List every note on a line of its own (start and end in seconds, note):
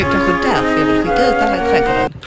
0.00 0.51 C#4
0.00 0.53 F4
0.00 1.59 G#4
0.00 0.51 C#5
0.51 1.06 C4
0.51 1.04 D#4
0.51 1.03 D#5
1.04 1.58 B3
1.04 1.83 C#4
1.04 1.55 F5
1.55 2.07 A#3
1.55 1.85 A#4
1.55 2.07 F#5
1.84 2.07 D#4
1.84 2.07 C5